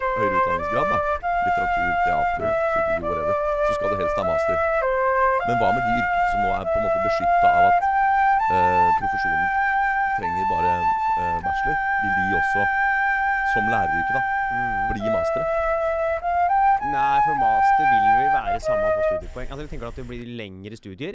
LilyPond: \new Staff \with { instrumentName = "flute" } { \time 4/4 \tempo 4 = 100 c''4 d''4 f''2 | e''4 d''2 e''4 | c''4 f''2 e''4 | f''4 g''4 a''4 g''4~ |
g''4 a''2 g''4~ | g''1~ | g''4 e''2 f''8 g''8 | gis''4 g''4.~ g''16 f''16 dis''4 | }